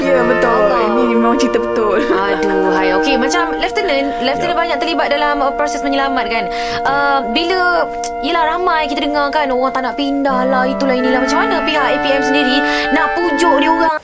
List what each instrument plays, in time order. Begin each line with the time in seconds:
0.00 bassoon F3, clarinet F4, oboe A4, flute D#5
0.72 bassoon A#3, oboe A#4, flute D5
1.48 bassoon A#2
2.19 bassoon D#3, clarinet D#4, flute G5
3.66 bassoon A#3, clarinet D4, flute F5
10.26 bassoon G3, flute E5
10.97 bassoon A3, clarinet C#4, oboe A4
11.72 bassoon D3, clarinet D4, flute F#5
12.46 bassoon D4
12.82 flute G5
13.18 bassoon C#4, clarinet E4, flute A5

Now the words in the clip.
Ya betul. Allah. ini memang cerita betul. Aduh hai. Okey macam lieutenant lieutenant ya. banyak terlibat dalam uh, proses menyelamatkan. Uh, bila Yelah ramai kita dengar kan Orang tak nak pindah lah Itulah inilah. Macam mana pihak APM sendiri Nak pujuk dia orang?